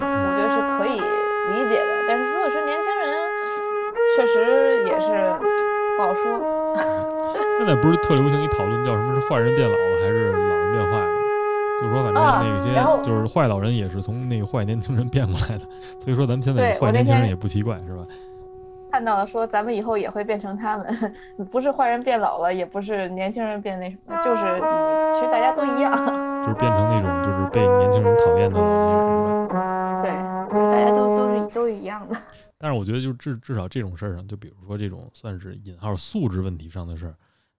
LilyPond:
\new Staff \with { instrumentName = "trombone" } { \time 4/4 \tempo 4 = 61 cis'4 gis'2. | ais'4 dis'8 gis'4 dis'4 gis'8~ | gis'4. ais'4 gis'4.~ | gis'8 cis'4 fis'2~ fis'8~ |
fis'1~ | fis'1~ | fis'8 e'8 dis'4 cis'4 dis'8 cis'8 | b8 ais8 gis4 fis4 gis4 | }